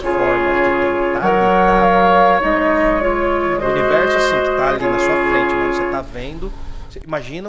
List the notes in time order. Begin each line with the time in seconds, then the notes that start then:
0.00 C#3 F4 G#4 C#5
1.20 F#3 A#4 C#5 F#5
1.80 F5
2.40 G#3 D#4 D#5
3.00 F4 C#5
3.59 F#4 C5 D#5
4.79 C#3 F4 G#4 C#5